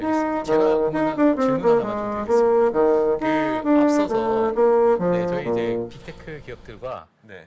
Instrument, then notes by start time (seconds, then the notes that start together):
bassoon
0.00 D#4
0.46 D#3
0.92 D#4
1.16 D4
1.36 C4
1.62 A#3
1.81 G#3
2.27 A#3
2.72 D#3
3.20 D#4
3.63 D4
4.08 A3
4.55 A#3
4.98 F3
5.42 A#2